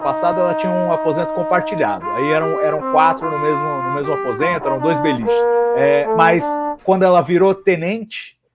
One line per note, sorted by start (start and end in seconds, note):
0.00 2.00 D#4
2.00 2.40 F4
2.40 2.79 G4
2.79 3.19 C4
3.22 4.02 F4
4.03 4.40 G4
4.40 4.60 F4
4.63 4.78 D#4
4.78 5.18 D4
5.24 6.03 A#3
6.03 6.37 A3
6.37 6.77 D4